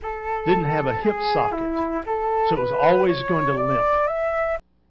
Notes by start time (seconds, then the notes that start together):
0.02 A4
1.02 G#4
1.51 E4
2.06 A4
2.55 B4
3.06 C#5
3.56 D5
4.07 E5